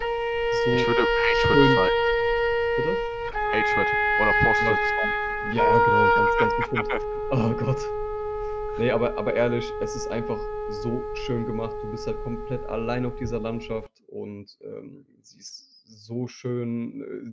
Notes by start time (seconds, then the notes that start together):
0.00 A#4
3.33 G#4
5.56 A#4
6.67 G#4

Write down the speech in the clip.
so Ich würde schön zeigen. Bitte? Hatred oder Ja. Postal 2. Ja, ja, genau, ganz, ganz bestimmt. Oh Gott. Ne, aber aber ehrlich, es ist einfach so schön gemacht. Du bist halt komplett allein auf dieser Landschaft und, ähm, sie ist so schön, äh,